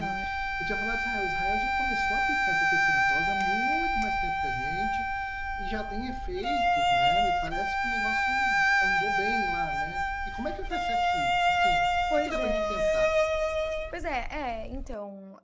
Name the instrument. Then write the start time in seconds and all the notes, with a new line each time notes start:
violin
0.00 G5
6.42 F5
7.50 G5
10.69 F5
12.30 D#5